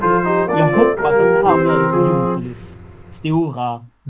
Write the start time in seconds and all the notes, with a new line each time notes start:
0.00 F3 F4 A4 C5
0.24 D#4 G4
0.46 A#3 D4 F4 D5
0.71 A3 C4
0.95 G3 A#3 G4 A#4
1.18 F3
1.45 E3 C4 C5
1.68 A#4
1.91 F3 F4 G#4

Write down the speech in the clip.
jag hoppas att det här blir liksom Juntelis stora